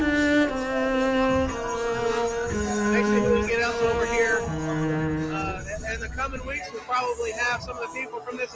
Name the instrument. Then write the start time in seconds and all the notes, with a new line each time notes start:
cello
0.00 D4
0.49 C4
1.49 A#3
2.52 G#3
3.48 A#3
4.46 D#3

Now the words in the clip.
Let's who we get else over here. Uh, in, in the coming weeks, we'll probably have some of the people from this